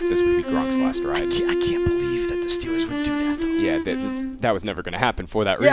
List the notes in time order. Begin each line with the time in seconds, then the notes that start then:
0.00 F4
0.43 C4
0.93 F4
2.65 E4
2.89 D4
3.38 E4
3.85 C4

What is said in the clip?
This would be Gronk's last I ride. can't, I can't believe that the Steelers would do that though. Yeah, that, that was never going to happen for that reason.